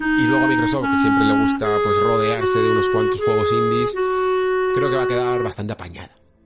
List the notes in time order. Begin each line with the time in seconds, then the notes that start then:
0.00 D#4
0.79 C#4
1.61 G#4
2.37 F#4
3.17 G#4
3.93 F#4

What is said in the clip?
Y luego a Microsoft, que siempre le gusta pues rodearse de unos cuantos juegos indies, creo que va a quedar bastante apañada.